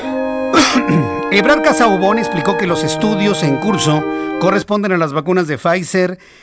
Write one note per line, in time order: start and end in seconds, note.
0.00 0.67 C4
0.00 0.66 D#4
0.00 0.69 C5
0.00 1.35 G#5
0.67 1.36 D4
0.67 1.33 F4
0.67 4.31 A#4
1.35 1.99 D#4
1.35 2.01 D#4
1.35 2.00 G5
1.99 2.67 A#3
1.99 2.65 D4
1.99 2.66 G#5
2.65 3.96 D#3
2.65 3.64 D#4
2.65 4.62 G5
3.67 3.97 F4
3.96 4.62 D#4
3.96 4.62 G4
4.31 4.62 C5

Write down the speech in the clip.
Ebrar Casaubón explicó que los estudios en curso corresponden a las vacunas de Pfizer,